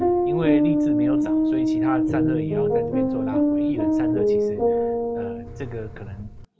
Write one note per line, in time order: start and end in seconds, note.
0.00 0.42 F4
0.43 1.23 D4
1.23 2.06 D#4
2.09 2.49 D#3
2.49 2.70 G#3
2.70 2.90 A#3
2.92 3.32 C4
3.32 3.74 D4
3.78 4.14 D#4
4.14 4.55 G#3
4.58 5.42 A#3